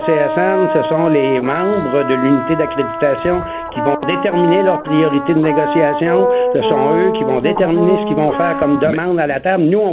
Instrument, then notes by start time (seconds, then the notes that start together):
trombone
0.00 D#4
1.44 E4
3.73 D4
4.00 C#4
4.30 D4
4.83 C#4
5.46 D4
6.03 B3
6.57 A3
7.41 G#3
7.58 F#3
7.71 G#3
8.30 C#4